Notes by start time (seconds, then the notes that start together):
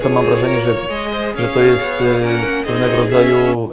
0.00 C#4 F4 G#4 C#5
0.21 C4
0.43 A#3 A#4
0.64 C#5
0.88 G#3 G#4 D#5
1.11 C5
1.34 C#4 C#5 F5
1.81 B3
2.20 A#3 C#4 A#4 F#5
2.63 C4 D#4 G#4 D#5
3.10 C#4 E5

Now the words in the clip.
to mam wrażenie, że, że to jest y, pewnego rodzaju